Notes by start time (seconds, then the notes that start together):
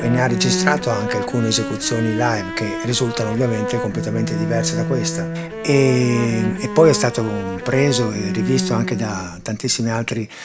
0.00 E3
0.24 F#3
0.78 B3
1.29 C#4
1.80 D#4
2.36 E4
2.91 A#3
3.37 B3
3.92 E3
5.50 A3
6.02 G#3
6.29 F#3
6.56 G#3
7.06 A#3
7.60 B3
8.12 F#3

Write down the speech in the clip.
e ne ha registrato anche alcune esecuzioni live che risultano ovviamente completamente diverse da questa. E, e poi è stato preso e rivisto anche da tantissimi altri